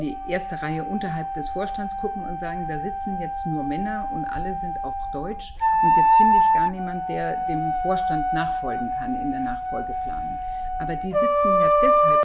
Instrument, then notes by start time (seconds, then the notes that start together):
flute
0.00 G5
5.60 A5
6.69 F#5
11.13 D5